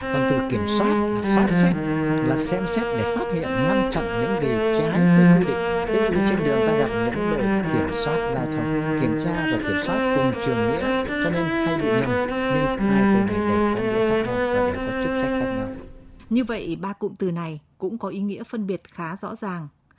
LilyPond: \new Staff \with { instrumentName = "cello" } { \time 4/4 \tempo 4 = 122 c'4 gis4. g8 f8 dis8~ | dis4 ais2 c'4 | ais4 a4 f4 ais4 | a8 g8 a4 ais8 gis8 g8 dis8 |
ais4 dis2 dis'8 d'8 | c'4 ais4 c'8 d'8 e'4 | a8 b8 c'4 g4 gis4 | a4 b4 c'2 | }